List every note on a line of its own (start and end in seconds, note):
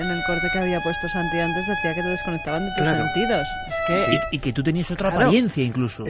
0.00 0.60 F#5
0.60 2.46 G#5
2.47 3.70 F#5
3.70 4.32 E5